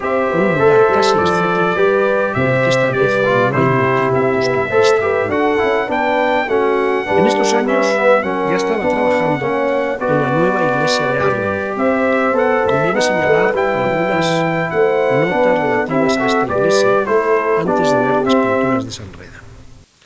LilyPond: <<
  \new Staff \with { instrumentName = "trumpet" } { \time 4/4 \tempo 4 = 102 e''2 d''2 | e''4 d''4 c''4 e''4~ | e''4 fis''4 g''4 fis''4~ | fis''4 e''4 fis''2~ |
fis''4 d''2. | e''4 fis''8 e''8 fis''4 g''4~ | g''4 fis''2 e''4 | d''4 c''4 d''4 e''4 | }
  \new Staff \with { instrumentName = "horn" } { \time 4/4 c''2. b'4 | c''4 b'4 g'2 | c''8 b'8 a'4 b'4 fis'4 | b'8 ais'8 b'4 ais'4 b'4 |
cis''4 b'2. | c''2 b'2~ | b'4 c''4 b'8 a'8 g'8 a'8 | b'4 a'4 g'2 | }
  \new Staff \with { instrumentName = "trombone" } { \time 4/4 g'4 a'2 g'4~ | g'4. f'8 e'2 | a'8 g'8 fis'8 e'8 d'4 cis'4 | d'4 cis'8 b8 cis'4 d'4 |
cis'4 fis'2 g'4~ | g'4 a'4 dis'4 e'4~ | e'2 d'4 e'8 fis'8 | g'4 e'4 d'4 c'4 | }
  \new Staff \with { instrumentName = "tuba" } { \time 4/4 c'8 b8 a8 g8 f4 g4 | c4 g4 c4 c'8 b8 | a4 d'8 cis'8 b4 a4 | g2 fis4 b4 |
ais4 b2 g4 | c'4 b8 a8 b8 a8 g8 fis8 | e4 a4 b4 c'4 | g4 a4 b4 c'4 | }
>>